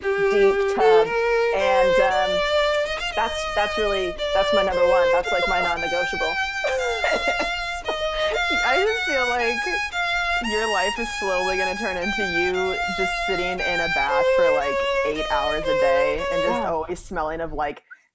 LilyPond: \new Staff \with { instrumentName = "violin" } { \time 4/4 \tempo 4 = 115 g'4. a'8 ais'4 c''4 | d''4. dis''16 f''16 dis''2 | d''4 c''4 f''4 g''4~ | g''4 f''2 dis''4 |
f''4 fis''4 gis''4 f''4 | ais''4 gis''2 g''4 | f''2 g''4 c''4 | cis''4 dis''4 c''4 cis''4 | }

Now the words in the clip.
deep tub, and um, that's that's really that's my number one. That's like my non-negotiable. I just feel like your life is slowly going to turn into you just sitting in a bath for like eight hours a day and just Yeah. always smelling of like